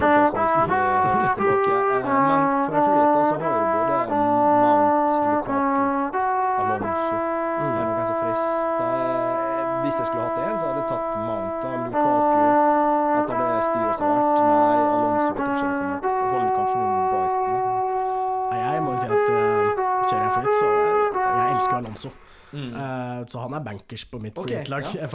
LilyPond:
\new Staff \with { instrumentName = "trombone" } { \time 4/4 \tempo 4 = 88 d'8 e'8 fis'4 g'4 cis'4 | d'4 e'4 d'2 | cis'4 fis'4 e'2~ | e'1~ |
e'4. d'2 e'8~ | e'8 d'2 cis'4 fis'8~ | fis'1 | gis'4 fis'4 gis'4 fis'4 | }